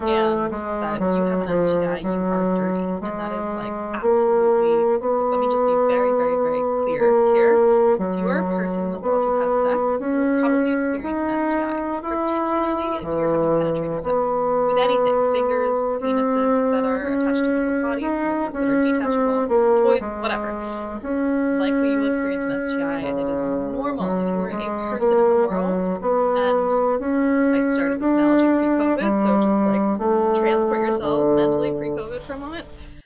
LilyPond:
\new Staff \with { instrumentName = "bassoon" } { \time 4/4 \tempo 4 = 60 a8 gis8 fis8 f8 fis4 gis4 | ais4 b2 ais4 | fis4 b4 cis'4 dis'4 | e'4 e4 b2 |
c'4 cis'4 dis'8 cis'8 c'8 ais8 | gis4 cis'2 cis4 | fis8 gis8 ais8 fis8 b4 cis'4 | d'4 g4 a4 d4 | }